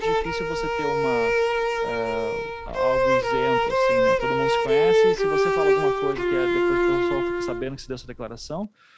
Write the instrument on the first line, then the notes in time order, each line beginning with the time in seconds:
violin
0.00 A4
0.24 A#4
2.74 C5
3.22 A#4
3.70 C5
4.19 A#4
4.68 A4
5.17 G4
6.17 F4